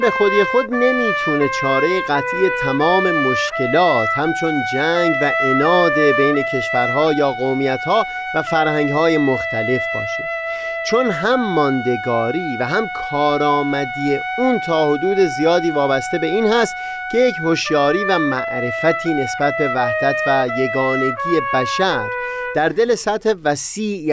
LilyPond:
\new Staff \with { instrumentName = "trumpet" } { \time 4/4 \tempo 4 = 85 c''4 d''4 c''4 b'4 | d''4 e''4 fis''4 e''4 | d''4 e''4 fis''2 | e''1 |
fis''1~ | fis''1~ | fis''4 d''4 e''4 fis''8 e''8 | dis''4 e''4 cis''4 b'4 | }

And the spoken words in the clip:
به خودی خود نمی‌تونه چاره قطعی تمام مشکلات همچون جنگ و اناد بین کشورها یا قومیتها و فرهنگهای مختلف باشه. چون هم ماندگاری و هم کارآمدی اون تا حدود زیادی وابسته به این هست که یک هوشیاری و معرفتی نسبت به وحدت و یگانگی بشر در دل سطح وسیعی